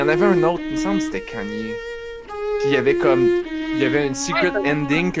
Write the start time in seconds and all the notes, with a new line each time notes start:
0.00 F4
0.57 D#4
1.11 A#4
2.28 G#4
2.86 F4
3.44 D#4
3.98 C#4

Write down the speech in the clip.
en avait un autre, il me semble que c'était Kanye. Puis il y avait comme, il y avait une secret ending que